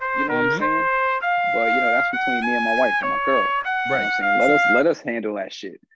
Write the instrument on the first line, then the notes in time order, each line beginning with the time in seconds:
trumpet
0.00 C5
0.28 A#4
0.60 C5
1.21 F5
2.12 F#5
2.42 G#5
3.02 C#5
3.64 F#5
4.21 F5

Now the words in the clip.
You know what Mhm. I'm saying? But you know that's between me and my wife and my girl. You know what I'm saying? Let So- us let us handle that shit.